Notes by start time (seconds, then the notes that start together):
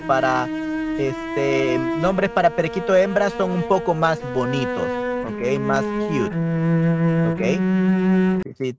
0.00 D#4
1.05 E4
2.10 A#3
4.21 B3
5.27 G#3
6.31 E3
7.36 F#3